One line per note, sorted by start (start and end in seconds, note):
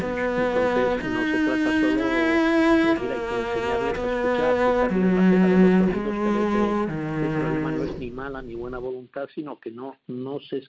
0.00 0.98 B3
1.01 1.98 D#4
1.98 2.96 E4
2.96 3.95 A#3
3.95 4.90 B3
4.90 5.88 F#3
5.93 6.87 G#3
6.87 7.86 D#3